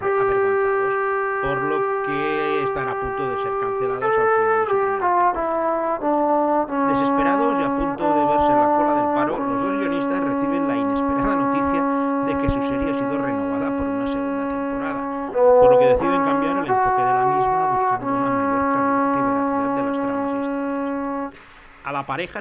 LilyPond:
\new Staff \with { instrumentName = "trombone" } { \time 4/4 \tempo 4 = 90 g'1~ | g'2 a'4 g'8 f'8 | e'4 d'4 cis'2 | d'2 cis'2~ |
cis'1~ | cis'2. b4 | cis'4 fis'2 cis'4~ | cis'1 | }